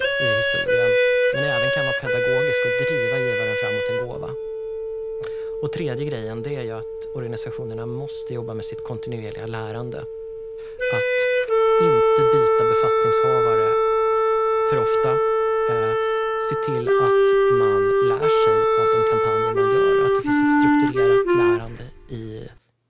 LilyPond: \new Staff \with { instrumentName = "clarinet" } { \time 4/4 \tempo 4 = 89 cis''4 b'4 cis''4 b'4~ | b'2 a'2~ | a'1~ | a'1 |
b'4 a'2.~ | a'1~ | a'4 g'2 a'4~ | a'4 g'4 d'4 g'8 f'8 | }